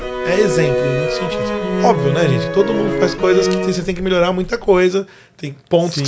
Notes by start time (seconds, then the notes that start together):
0.00 B3 F#4 B4 D#5
0.98 A#3
1.29 G#3 G#4
1.61 F#3
1.91 E3 C#5
2.55 C#3 E4 A#4
2.86 G#4
3.17 F#3 F#4 A#4 D#5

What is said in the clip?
é exemplo em muitos sentidos. Óbvio, né, gente? Todo mundo faz coisas que vocês têm que melhorar muita coisa, tem pontos Sim, que